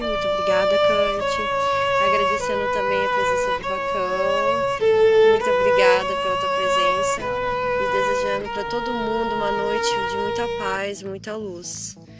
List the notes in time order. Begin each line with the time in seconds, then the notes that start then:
0.00 D5
1.20 C#5
2.40 B4
3.62 C#5
4.79 A4
5.40 B4
5.99 C#5
7.21 B4
8.44 A#4